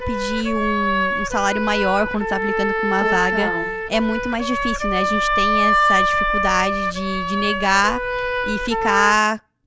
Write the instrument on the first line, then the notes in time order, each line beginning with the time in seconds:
oboe
0.00 B4
0.44 C#5
1.30 B4
2.19 A4
3.91 B4
4.38 C#5
4.79 D5
6.94 C#5
7.83 B4
8.70 A4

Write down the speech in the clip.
pedir um, um salário maior quando tá aplicando para uma Total. vaga, é muito mais difícil, né? A gente tem essa dificuldade de, de negar e ficar